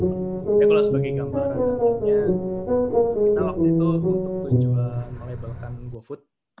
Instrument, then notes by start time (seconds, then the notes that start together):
tuba
0.00 F#3
0.46 G#3
0.91 C#3
1.32 C#4
1.56 B3
1.78 A#3
2.00 G#3
2.26 F#3
2.67 B3
2.93 A#3
3.14 G#3
3.38 F#3
3.57 E3
4.03 F#3
4.50 B2